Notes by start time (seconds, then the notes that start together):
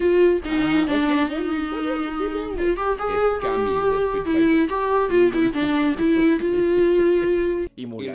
0.00 F4
0.45 D#4
0.87 D4
1.29 D#4
2.57 F4
2.77 G4
2.98 G#4
3.40 G4
4.25 E4
4.69 G4
5.09 F4
5.33 E4
5.53 D4
5.98 E4
6.39 F4